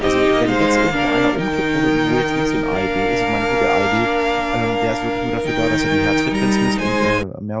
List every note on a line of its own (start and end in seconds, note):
0.00 0.28 C4
0.00 0.90 D#4
0.00 0.46 G4
0.00 0.47 D#5
0.29 0.46 A#3
0.46 0.89 G#3
0.46 0.93 C5
0.46 1.38 F5
0.89 1.34 A#3
0.89 1.36 D4
0.96 6.78 A#4
1.36 2.71 D#3
1.36 2.72 D#4
1.36 2.74 G5
2.73 5.44 A#3
2.73 5.43 D4
2.73 5.45 F5
5.43 6.31 D#3
5.43 7.23 D#4
5.43 6.34 G5
6.31 6.76 G3
6.31 6.78 A#5
6.78 7.23 G#3
6.78 7.23 C5
6.78 7.23 G#5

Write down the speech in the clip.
Also wenn jetzt irgendwo einer umkippt, wo, wo jetzt nicht so ein AED ist, ich meine, gut, der AED, ähm, der ist wirklich nur dafür da, dass er die Herzfrequenz misst und äh, mehr